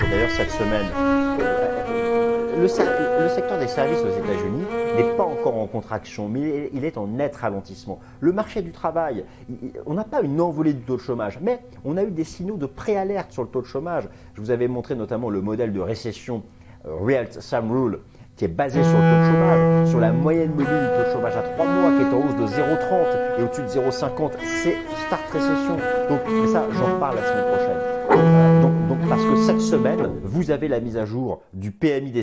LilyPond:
\new Staff \with { instrumentName = "double bass" } { \time 4/4 \tempo 4 = 64 e'8 dis'8 cis'8 b8 ais4 b4 | ais8 gis8 ais4 b2~ | b1~ | b1~ |
b1 | e2 b4 cis'4 | b2 e'8 dis'8 cis'8 b8 | a8 fis8 b4 e4 a4 | }